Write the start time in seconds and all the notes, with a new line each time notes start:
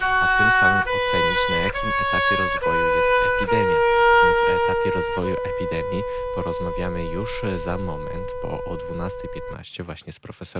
0.00 F#4
0.85 B4
1.73 C#5
2.61 B4
3.47 A#4
5.21 B4